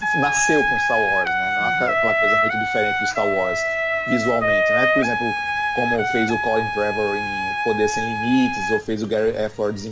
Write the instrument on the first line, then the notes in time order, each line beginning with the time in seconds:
trumpet
0.00 G#5
1.25 F#5
1.87 E5
2.49 F#5
3.14 E5
4.40 D#5
5.02 G#5
5.98 F#5
6.28 G#5